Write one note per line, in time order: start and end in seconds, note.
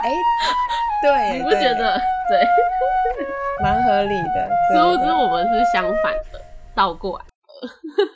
0.00 0.45 A#5
0.45 0.67 B5
0.67 0.89 A#5
0.89 1.34 G#5
1.37 2.24 F#5
2.24 2.68 F5
2.68 3.13 F#5
3.15 3.57 C#5
3.57 4.02 F#5
4.04 4.24 G#5
4.24 4.47 F#5
4.48 4.92 F5
4.92 5.37 F#5
5.37 5.80 F5
5.80 6.25 D#5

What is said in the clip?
哎，对，你不觉得？对，蛮合理的。殊不知我们是相反的，倒过来的。